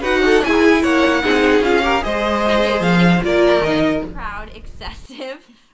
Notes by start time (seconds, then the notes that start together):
0.00 D#4 F#4 B4 F#5
0.25 A4
0.43 E4 G#4 G#5
0.82 A#3 C#5 F#5
1.23 C4 D#4 G#4
1.60 C#4 F4 F5
1.82 G4 A#4
2.01 G#3 G#4 C5 D#5
2.80 F3 F5
3.22 A#3 F4 A#4 D5
3.60 D#3 D#4 D#5